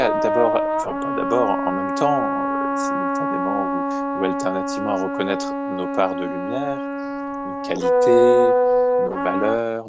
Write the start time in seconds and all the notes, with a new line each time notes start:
0.00 D#4
0.89 C#4
7.80 B3
9.14 C#4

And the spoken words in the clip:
a d'abord, enfin pas d'abord, en même temps, simultanément ou, alternativement à reconnaître nos parts de lumière, nos qualités, nos valeurs,